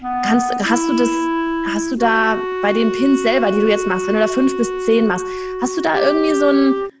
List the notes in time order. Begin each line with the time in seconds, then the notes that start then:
0.00 B3
0.64 E4
1.96 F#4
5.92 G4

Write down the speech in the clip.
kannst, hast du das, hast du da bei den Pins selber, die du jetzt machst, wenn du da fünf bis zehn machst, hast du da irgendwie so ein,